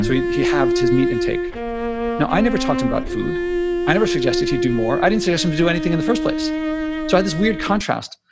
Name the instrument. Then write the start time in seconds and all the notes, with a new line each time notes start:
viola
0.00 F4
1.54 A#3
2.28 C4
3.07 F4
5.33 D#4